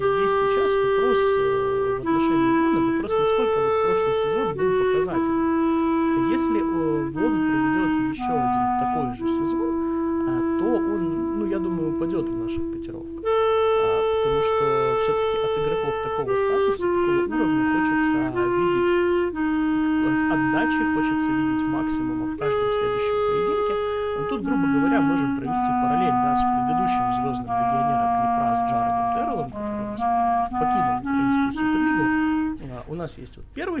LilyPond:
\new Staff \with { instrumentName = "clarinet" } { \time 4/4 \tempo 4 = 59 g'2 e'4 a'4~ | a'8 fis'8 e'2 dis'4 | b4 e'2.~ | e'4 a'2. |
g'8 f'8 dis'4 f'4 dis'4~ | dis'2 gis'2 | cis'4 b2 ais4~ | ais4 gis8 ais8 b8 cis'8 dis'4 | }